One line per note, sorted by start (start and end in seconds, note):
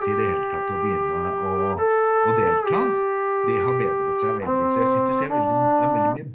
0.00 1.76 G4
1.77 2.64 A4
2.64 4.41 G4
4.44 5.28 C4
5.28 6.16 D4